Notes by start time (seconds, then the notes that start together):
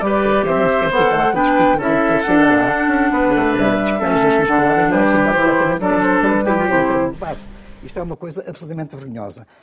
0.00 G3 G4 B4 D5
0.46 C4 C5 E5
0.90 B3 A4 F#5
1.11 A3
1.33 B3 D4 B4 G5
1.77 C#4 E4 A4 E5
2.21 D4 F#5
2.27 D4
2.87 C#4
3.11 B3 B4
3.36 A3
3.57 G3 E5
3.99 A3 C#4 A4
4.46 D3 D4 F#5
4.91 G3 G4 B4
5.32 E3 E4 C5
5.79 F#3 D4 A4 D5
6.01 C5
6.22 G3 B4
6.44 E4 G4
6.57 F4
6.68 C3 E4 C5